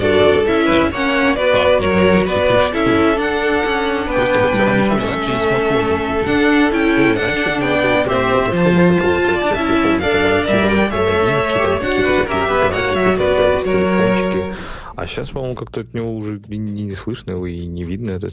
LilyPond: <<
  \new Staff \with { instrumentName = "violin" } { \time 4/4 \tempo 4 = 132 d''4 e''4 fis''4 d''4 | cis''4 d''4 e''4 fis''4~ | fis''4 g''4.~ g''16 e''4~ e''16~ | e''4.~ e''16 fis''4 g''4 fis''16~ |
fis''8. g''4 e''4 a''4~ a''16~ | a''2 f''4 e''8 g''8 | e''2 fis''4 e''4 | fis''8 e''8 d''4 cis''2 | }
  \new Staff \with { instrumentName = "violin" } { \time 4/4 a'4. b'8 cis''4 b'4 | ais'4 b'4 a'2~ | a'4 b'2 a'4~ | a'1~ |
a'8. d''4 c''2~ c''16~ | c''8 d''8 e''4 d''2 | cis''2~ cis''8 b'8 ais'8 b'8 | cis''4 b'4 ais'2 | }
  \new Staff \with { instrumentName = "viola" } { \time 4/4 fis'4 e'4 cis'4 fis'4~ | fis'2 e'4 d'4~ | d'2. cis'4~ | cis'4.~ cis'16 d'4 e'4 d'16~ |
d'4.~ d'16 g'4 f'4~ f'16~ | f'4 e'4 a'4 ais'4 | a'4. g'8 fis'4 g'4 | fis'1 | }
  \new Staff \with { instrumentName = "cello" } { \time 4/4 d'4 cis'4 ais4 b4 | fis4 b4 cis'4 d'4 | cis'4 b4 g4 a4~ | a4.~ a16 d'4 cis'4 d'16~ |
d'8. b4 c'4 f4 f'16~ | f'8. d'16 cis'4 d'4 g4 | a2 d'4 cis'8 b8 | ais8 fis8 b4 fis2 | }
>>